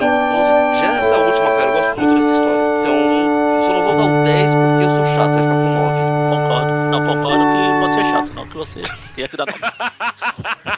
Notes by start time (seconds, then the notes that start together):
0.00 B3 D4 D5 G5
0.97 A3 E4 C#5
1.97 D4 A4 F#5
3.89 D3
7.28 D4 F#4 A5